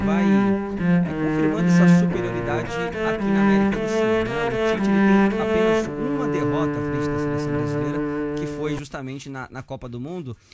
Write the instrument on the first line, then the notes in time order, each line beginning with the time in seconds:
cello
0.00 G3
0.79 F3
1.07 D#3
1.57 F3
2.13 A#2
2.66 A#3
2.93 A3
3.19 G3
3.74 A3
4.26 A#3
4.51 A3
4.78 G3
5.31 A3
5.85 D3